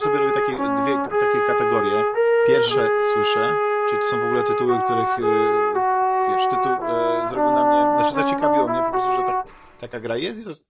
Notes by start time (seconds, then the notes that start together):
0.00 G#4
0.56 C#4
1.10 G#4
2.14 A#4
2.70 G#4
4.67 F#4
5.21 G#4
5.74 F#4
6.80 E4
7.34 D4
8.13 C#4
8.39 D4
8.66 E4
8.92 F#4